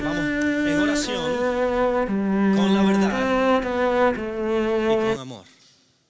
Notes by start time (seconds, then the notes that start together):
0.00 D4
1.04 B3
2.07 G3
3.11 C4
3.63 B3
4.16 A3